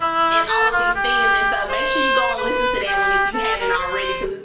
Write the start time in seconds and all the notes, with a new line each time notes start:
0.00 E4
0.48 A4
0.71 F4
0.94 G4
1.68 C5
2.36 B4
2.85 G4
3.32 A4
3.59 A#4
3.79 C5